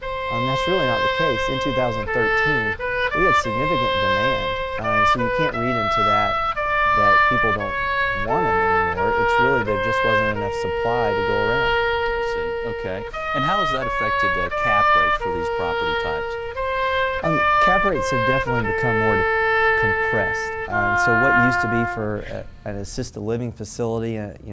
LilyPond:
\new Staff \with { instrumentName = "oboe" } { \time 4/4 \tempo 4 = 87 c''2. a'4 | b'8 d''8 c''2 d''8 b'8 | e''4. d''4. cis''4 | a'4 ais'4 c''4 ais'4~ |
ais'2. dis''4 | cis''4 d''4 ais'2 | c''4 d''4 c''8. ais'16 a'4~ | a'2 f'2 | }